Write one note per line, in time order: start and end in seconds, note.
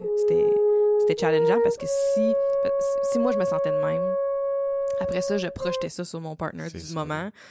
0.00 1.17 G#4
1.17 1.76 A#4
1.78 5.58 C#5
5.58 5.87 C5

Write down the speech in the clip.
c'était c'était challengeant parce que si si moi je me sentais de même, après ça je projetais ça sur mon partner du moment.